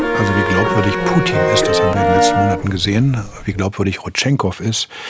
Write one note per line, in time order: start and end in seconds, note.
0.00 0.31 A#3
0.00 0.65 F4
0.00 1.29 A#4
0.00 1.30 C#5
0.31 0.63 G#3
0.65 0.98 F#3
0.65 1.62 F#4
0.98 1.30 F3
1.31 1.94 D#3
1.31 1.63 C5
1.31 1.93 D#5
1.63 1.96 C4
1.63 1.95 A4
1.93 2.59 A#3
1.93 2.61 D4
1.93 2.59 A#4
1.93 2.58 F5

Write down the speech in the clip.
Also wie glaubwürdig Putin ist, das haben wir in den letzten Monaten gesehen. Wie glaubwürdig Rotschenkov ist,